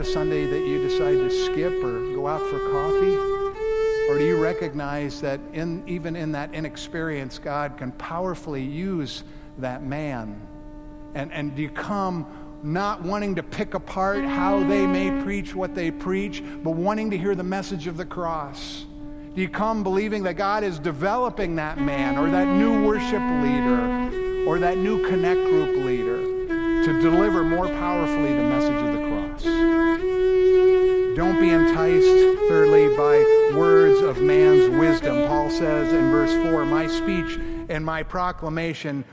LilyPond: \new Staff \with { instrumentName = "viola" } { \time 4/4 \tempo 4 = 51 fis'2 g'4 a'4 | d'1~ | d'1 | cis'4 d'2.~ |
d'2~ d'8 cis'4 b8~ | b8 fis'2 e'4 d'8~ | d'4 e'8 fis'4 e'8 fis'8 gis'8 | a'8 g'8 fis'8 e'16 d'16 e'2 | }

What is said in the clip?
a Sunday that you decide to skip or go out for coffee? Or do you recognize that in, even in that inexperience, God can powerfully use that man? And, and do you come not wanting to pick apart how they may preach what they preach, but wanting to hear the message of the cross? Do you come believing that God is developing that man or that new worship leader or that new connect group leader to deliver more powerfully the message of the cross? Don't be enticed, thirdly, by words of man's wisdom. Paul says in verse 4 My speech and my proclamation